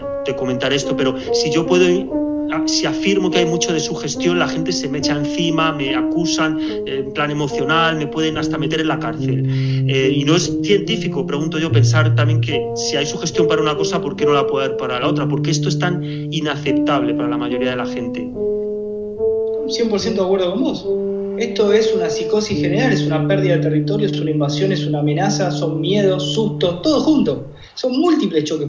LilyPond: \new Staff \with { instrumentName = "tuba" } { \time 4/4 \tempo 4 = 72 cis'4 c'8 ais8 c'8 d'8 dis'4 | ais4 c'4 d'4 dis'4 | gis4 ais4 dis4 c4 | d8 dis8 f4 ais,4 ais4 |
a8 g8 a4 d2 | d'4 b4 gis4 a4 | fis4 g4 a4 d4~ | d1 | }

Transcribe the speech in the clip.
te comentaré esto, pero si yo puedo si afirmo que hay mucho de sugestión, la gente se me echa encima, me acusan eh, en plan emocional, me pueden hasta meter en la cárcel. Eh, y no es científico, pregunto yo, pensar también que si hay sugestión para una cosa, ¿por qué no la puede haber para la otra? Porque esto es tan inaceptable para la mayoría de la gente. 100% de acuerdo con vos. Esto es una psicosis general, es una pérdida de territorio, es una invasión, es una amenaza, son miedos, sustos, todo junto. Son múltiples choques.